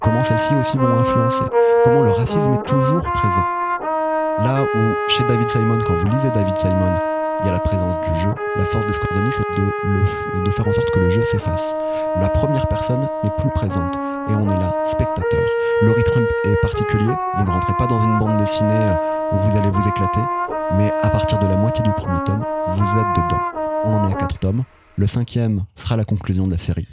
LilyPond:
\new Staff \with { instrumentName = "trombone" } { \time 4/4 \tempo 4 = 79 dis'4 c'4 ais4 gis8 c'8 | f'4 dis'4 gis'2 | dis'2. gis'4~ | gis'2 ais'4 dis'4~ |
dis'2 cis'4 dis'4 | ais'2 gis'8 fis'8 f'4 | dis'2 f'4 dis'4~ | dis'4 cis'8 dis'8 f'4 dis'8. cis'16 | }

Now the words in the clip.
comment celles-ci aussi vont influencer. Comment le racisme est toujours présent. Là où chez David Simon, quand vous lisez David Simon, il y a la présence du jeu. La force des Scorzoni, c'est de, de faire en sorte que le jeu s'efface. La première personne n'est plus présente et on est là, spectateur. Le rythme est particulier. Vous ne rentrez pas dans une bande dessinée euh, où vous allez vous éclater, mais à partir de la moitié du premier tome, vous êtes dedans. On en est à quatre tomes. Le cinquième sera la conclusion de la série.